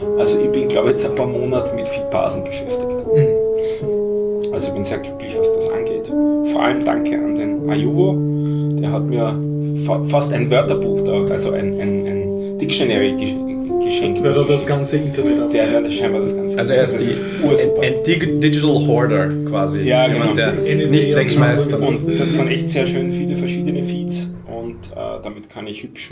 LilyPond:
\new Staff \with { instrumentName = "tuba" } { \time 4/4 \tempo 4 = 79 gis2 cis'4. b8 | a4 gis4 cis'4 a4 | d'2 d2~ | d2 g2~ |
g4 c'4 f'4 cis'4 | d'4 g2 a4 | d2. g4 | d4 e4 f2 | }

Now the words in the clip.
Also ich bin, glaube ich, jetzt ein paar Monate mit Feedbasen beschäftigt. Mhm. Also ich bin sehr glücklich, was das angeht. Vor allem danke an den Ayuvo, der hat mir fa fast ein Wörterbuch da, also ein, ein, ein Dictionary gesch geschenkt. Hört er das ganze Internet ab. Der hört scheinbar das ganze Also er ist, das die, ist ein, ursuper. ein Dig Digital Hoarder quasi. Ja, Jemand, genau. der NSA nichts wegschmeißt. Und das sind echt sehr schön viele verschiedene Feeds und äh, damit kann ich hübsch